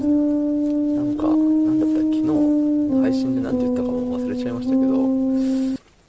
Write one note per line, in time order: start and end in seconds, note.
0.00 1.15 D4
1.17 2.30 D#4
2.30 2.88 D4
2.88 3.46 C4
3.50 4.65 B3
4.65 5.76 C4